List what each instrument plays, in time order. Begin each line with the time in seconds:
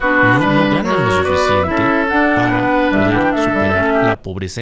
0.00 bassoon B3, clarinet D4, oboe F#4, flute B4
0.39 bassoon G3, oboe B4
0.82 bassoon F#3, clarinet F#4, oboe A#4, flute C#5
1.24 bassoon B3, oboe B4, flute D5
1.63 clarinet E4, flute E5
1.69 bassoon C#4, oboe A4
2.08 clarinet D4, bassoon D4, flute F#5
2.49 bassoon B3, oboe B4
2.91 bassoon G3, flute E5
3.10 bassoon E3, oboe G4, flute F#5
3.22 flute G5
3.32 bassoon A3, oboe A4, flute E5
3.53 bassoon G3
3.73 bassoon A3, clarinet C#4
3.93 oboe G4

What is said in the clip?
no, no ganan lo suficiente para poder superar la pobreza.